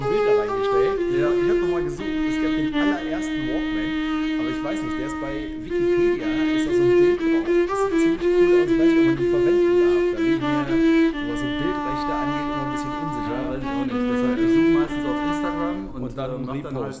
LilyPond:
\new Staff \with { instrumentName = "viola" } { \time 4/4 \tempo 4 = 121 gis'4 g'4 f'2 | dis'4. d'8 dis'2~ | dis'2.~ dis'8 f'8~ | f'8 dis'4 f'4 e'8 f'8 g'8 |
e'8 f'4 e'4 f'4.~ | f'8 e'8 d'8 e'4 d'4.~ | d'2.~ d'8 cis'8 | b4 e'4 d'2 | }